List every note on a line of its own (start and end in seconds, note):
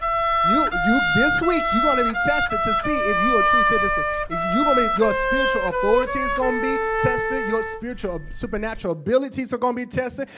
0.00 0.70 E5
0.70 1.41 F5
1.41 2.13 E5
2.13 2.49 F5
2.49 2.83 E5
2.83 4.26 D5
4.30 5.00 E5
5.00 5.71 C5
5.71 6.06 B4
6.06 6.40 C#5
6.40 7.83 A4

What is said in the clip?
You, you, this week, you're going to be tested to see if you're a true citizen. You're going to be, your spiritual authority is going to be tested. Your spiritual, uh, supernatural abilities are going to be tested.